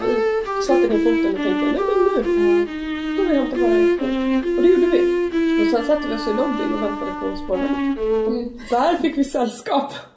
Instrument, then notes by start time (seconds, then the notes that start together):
viola
0.00 A4
0.45 G4
0.68 F4
0.91 E4
1.36 D4
1.76 G4
2.24 F4
2.66 D#4
3.54 F4
3.98 C4
4.42 F4
5.31 E4
5.75 D4
7.52 C#4
7.96 A3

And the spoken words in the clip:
Vi satte ner foten och tänkte, nej men nu går vi och hämtar våra jackor. Och det gjorde vi. Och sen satte vi oss i lobbyn och väntade på spårvagn. Och där fick vi sällskap.